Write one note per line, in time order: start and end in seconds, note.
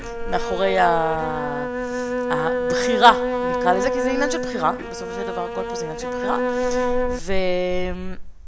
0.00 1.19 A#3
1.19 4.79 B3
4.81 6.01 A#3
6.01 7.19 B3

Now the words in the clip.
מאחורי ה... הבחירה, נקרא לזה, כי זה עניין של בחירה, בסופו של דבר הכל פה זה עניין של בחירה. וזה